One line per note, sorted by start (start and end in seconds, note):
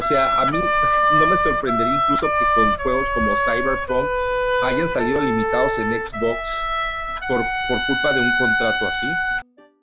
0.00 0.51 E5
0.51 1.62 D5
1.66 2.22 E5
2.22 2.77 D5
2.77 3.87 C#5
3.87 4.97 B4
4.97 6.09 A4
6.12 7.21 E5
7.21 9.42 F#5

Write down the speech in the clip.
sea, a mí no me sorprendería incluso que con juegos como Cyberpunk hayan salido limitados en Xbox por, culpa de un contrato así.